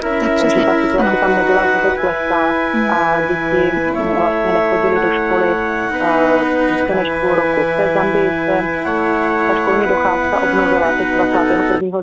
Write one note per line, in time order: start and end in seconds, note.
0.00 0.99 C#4
0.00 0.98 E4
0.00 0.99 A#4
0.00 1.00 E5
0.99 1.96 D#4
0.99 1.98 F#4
0.99 3.94 B4
0.99 1.96 F#5
1.96 2.94 E4
1.96 5.88 E4
1.96 3.93 G#5
2.95 3.93 E3
3.93 5.90 A3
3.93 5.90 C#5
3.93 4.92 E5
4.94 6.90 F#5
5.88 6.87 B3
5.88 6.86 D#4
5.88 8.84 B4
6.87 8.84 E3
6.87 10.32 E4
6.87 8.84 G#5
8.84 9.83 A3
8.84 9.83 C#5
8.84 11.79 F#5
9.84 10.82 B3
9.84 11.32 B4
10.33 10.82 C#4
10.82 11.80 B2
10.82 11.81 D#4
11.32 11.81 A4